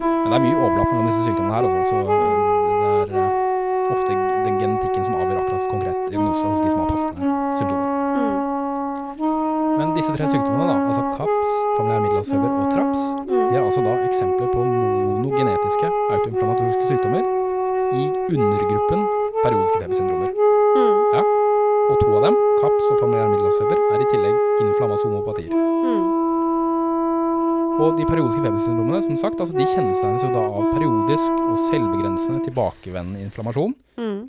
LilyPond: \new Staff \with { instrumentName = "saxophone" } { \time 4/4 \tempo 4 = 59 e'4. fis'8 gis'4 fis'4~ | fis'2 dis'4 cis'4~ | cis'4 dis'4 cis'4 gis'4 | cis'4 fis'2 gis'4 |
fis'2 gis'4 a'8 fis'8 | gis'1~ | gis'4 e'2.~ | e'4 fis'4 e'2 | }